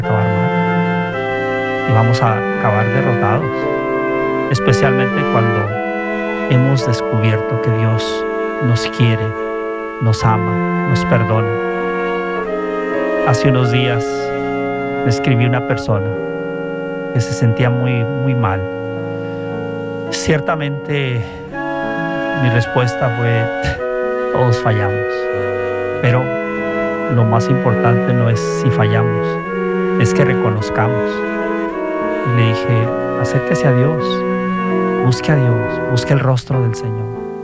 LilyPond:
<<
  \new Staff \with { instrumentName = "trumpet" } { \time 4/4 \tempo 4 = 53 f''4 e''4 d''4 c''4 | d''4 e''4 cis''2~ | cis''4 c''4 cis''4 dis''4 | f''2 fis''2~ |
fis''2. gis''4 | fis''4 dis''2 e''4 | dis''4 cis''2 b'4 | cis''4 dis''4 cis''4 b'4 | }
  \new Staff \with { instrumentName = "clarinet" } { \time 4/4 c''2 b'4 g'4 | b'8 a'8 b'4 a'2~ | a'2 ais'4 gis'4~ | gis'2 ais'2~ |
ais'2. cis''4~ | cis''4 b'2.~ | b'2 ais'4 gis'4 | fis'1 | }
  \new Staff \with { instrumentName = "horn" } { \time 4/4 a'4 g'4. f'8 e'4 | g'8 f'8 e'2.~ | e'4 f'2 dis'4 | cis'1~ |
cis'2. e'4 | cis'4 fis'2 e'4 | fis'4 gis'4 fis'4 dis'8 e'8 | dis'8 cis'4 b4 ais8 dis'4 | }
  \new Staff \with { instrumentName = "cello" } { \time 4/4 f4 c'4 g4 c4 | g4 gis4 a2~ | a4 f4 ais4 c'4 | cis'4 cis4 fis2~ |
fis2. cis'4 | ais4 b4 ais4 gis4 | fis4 e4 fis4 gis4 | ais4 b4 fis4 b,4 | }
>>